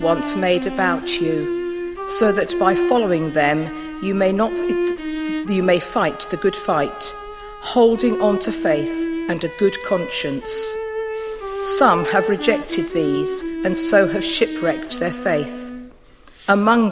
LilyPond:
\new Staff \with { instrumentName = "viola" } { \time 4/4 \tempo 4 = 121 d'4 c'4 f'2 | g'4 f'4 dis'2~ | dis'4 f'4 dis'4 gis'4~ | gis'1 |
fis'4 e'2 b'4~ | b'4 a'2 g'4 | a'4 d'8 e'8 fis'4 e'4~ | e'4 dis'4 b2 | }